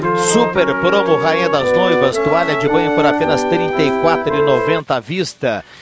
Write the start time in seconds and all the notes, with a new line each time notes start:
0.00 F3 F4 A4 C5
0.29 D#4
0.52 F#3 C#4 A#4
1.05 C#5
1.58 B3 F#4 D5
2.10 A3 C#4 A4 E5
2.66 D4 F#5
3.19 B3 G4 G5
3.72 C4 E4
3.99 B3
4.25 A3 A4 C5
4.54 B4
4.64 A4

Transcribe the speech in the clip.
Super promo Rainha das Noivas, toalha de banho por apenas R$ 34,90 à vista.